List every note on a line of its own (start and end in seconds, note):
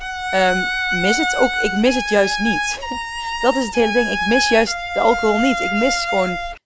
0.00 1.84 F#5
1.84 2.78 G#5
2.80 3.74 A#5
3.74 4.66 G#5
4.66 6.53 F5